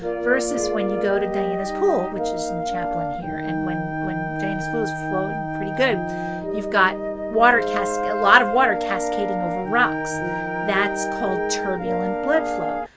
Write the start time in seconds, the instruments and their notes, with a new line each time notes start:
0.00 tuba A#3, horn A#3, flute F4 D5
0.56 tuba G#3
1.06 tuba G3, flute G4 D#5
1.60 horn D#4
2.15 tuba A#3, flute A#4 F5
2.65 horn D4
3.21 tuba D#3, horn D#4, flute G5
5.89 tuba F3
6.42 tuba G3, flute D#5
7.50 tuba G#3, flute C5 F5
8.55 tuba A#3, horn D4, flute A#4
9.64 tuba D#3, horn D#4, flute G5
10.20 tuba F3
10.70 tuba G3
11.24 tuba G#3
11.78 tuba A#3, horn D4, flute F5
12.33 flute G#4